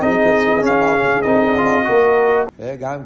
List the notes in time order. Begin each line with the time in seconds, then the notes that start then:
0.00 C4 D#4 G#4 D#5
0.60 C#4 F5
1.21 C4 D#4 D#5
1.57 F4
1.84 A#3 F#4 A#4